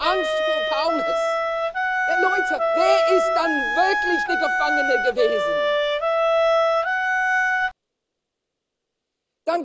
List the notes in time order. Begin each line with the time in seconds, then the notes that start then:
0.02 D#5
0.86 E5
1.73 F#5
2.58 E5
3.42 G#5
4.27 F#5
5.16 D5
6.00 E5
6.84 F#5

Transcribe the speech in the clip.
Angst vor Paulus Leute, wer ist dann wirklich der Gefangene gewesen? Dann